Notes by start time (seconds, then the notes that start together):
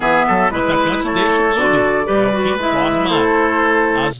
0.00 E3 B3 G#4 E5
0.27 F#3 A4
0.50 G#3 E4 B4
1.03 A3 A4 C#5
1.54 D3 F#4 D5
2.04 G3 G4 B4
2.31 F#4
2.57 G#3 E4 E5
3.08 A3 A4 C5